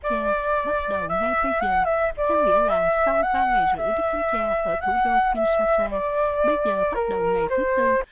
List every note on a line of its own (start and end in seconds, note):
0.02 1.09 D5
1.09 1.60 E5
1.60 1.85 F#5
1.85 2.11 E5
2.17 2.69 D5
2.69 3.22 E5
3.22 3.75 F#5
3.76 4.80 E5
4.80 5.34 F#5
5.34 5.88 E5
5.90 6.94 D5
6.94 7.48 A#4
7.49 8.03 C5